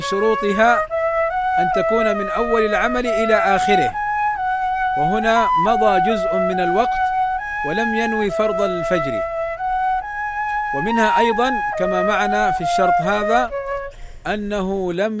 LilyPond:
\new Staff \with { instrumentName = "flute" } { \time 4/4 \tempo 4 = 138 cis''4. dis''8 e''4 fis''4 | e''4 dis''2 e''4 | fis''4 gis''4 fis''2 | gis''16 b''8. fis''4 e''4 fis''4~ |
fis''4 gis''2 e''4~ | e''2 fis''4 gis''4~ | gis''4 ais''4 gis''4 dis''4 | fis''4 f''4 dis''4 cis''4 | }